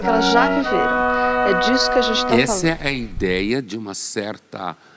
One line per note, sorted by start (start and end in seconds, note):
0.00 0.62 F#3
0.00 0.63 C#4
0.00 0.63 A#4
0.00 0.33 F#5
0.33 0.61 E5
0.61 2.49 B3
0.61 2.50 B3
0.61 2.49 F#4
0.61 2.47 D#5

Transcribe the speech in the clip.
que elas já viveram. É disso que a gente está falando. Essa é a ideia de uma certa